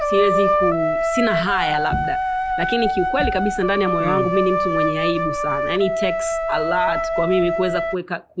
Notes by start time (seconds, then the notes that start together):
0.00 D5
0.71 E5
1.45 F#5
3.61 D5
5.78 E5